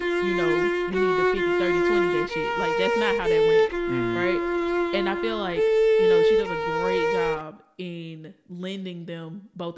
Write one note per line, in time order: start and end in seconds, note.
0.00 0.91 F4
0.93 1.36 F#4
1.36 2.28 F4
2.29 3.21 A#4
3.23 3.70 A4
3.71 5.54 F4
5.54 6.45 A4
6.45 7.37 A#4